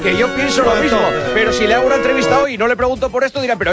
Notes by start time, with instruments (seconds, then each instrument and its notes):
0.00 tuba F#3, cello C#4, clarinet A#4, violin F#5
0.34 clarinet C5
0.49 clarinet A#4
0.59 tuba A#3, clarinet C#5, violin E5
0.67 cello F#4
1.24 tuba B3, clarinet B4, violin D#5
1.84 tuba C#4, cello E4, clarinet A#4, violin C#5